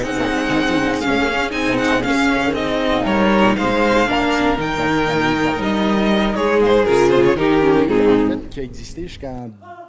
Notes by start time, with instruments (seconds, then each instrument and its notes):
0.00 cello C4, viola D#4, violin G#4 F#5
1.00 viola C#4, cello C#4, violin F5
1.50 cello C4, viola D#4, violin G#5
1.77 violin F#5
2.02 cello C#4, viola C#4, violin F5
2.53 cello C4, viola D#4, violin D#5
3.04 cello G3, violin A#4 C#5
3.56 cello G#3, violin C5 F5
4.06 cello A#3, viola D4, violin A#4
4.57 cello D#3, viola D#4, violin G5
5.58 cello G3, violin D#5
6.34 cello G#3, violin G#4 C#5
6.65 violin C5
6.85 cello C#3, viola F4, violin A#4
7.10 violin C5
7.25 violin C#5
7.35 cello D#3, viola D#4, violin G4 A#4
7.61 viola C#4
7.87 cello G#2, viola C4, violin D#4 G#4